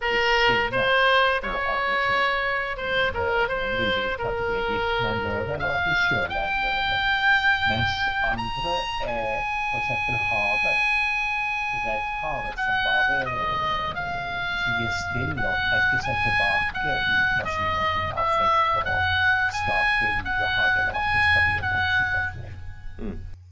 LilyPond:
\new Staff \with { instrumentName = "oboe" } { \time 4/4 \tempo 4 = 86 ais'4 c''4 cis''2 | c''8 ais'8 c''4 ais'2 | f''4 g''2. | ais''4 gis''2.~ |
gis''2 fis''4 dis''4 | f''2 fis''4 gis''4 | fis''4 dis''4 e''4 fis''4 | gis''4 fis''4 gis''4 fis''4 | }